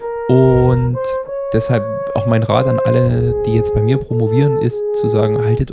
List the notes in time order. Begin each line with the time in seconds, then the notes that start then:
0.00 A#4
0.93 C5
1.25 C#5
2.49 C5
3.09 G#4
4.08 A4
4.68 G#4